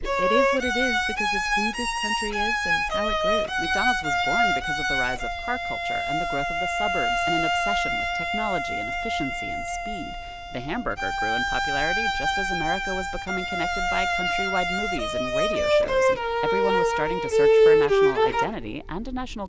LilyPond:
\new Staff \with { instrumentName = "violin" } { \time 4/4 \tempo 4 = 104 cis''4 fis''4 gis''4 ais''4 | gis''4 dis''4 fis''4 f''4 | fis''4 f''2.~ | f''1~ |
f''2. g''4~ | g''2. f''4~ | f''2 dis''4 d''8 c''8 | ais'2 a'4 g'8 a'16 ais'16 | }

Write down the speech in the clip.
It is what it is because of who this country is and how it grew. McDonald's was born because of the rise of car culture and the growth of the suburbs and an obsession with technology and efficiency and speed. The hamburger grew in popularity just as America was becoming connected by countrywide movies and radio shows, and everyone was starting to search for a national identity and a national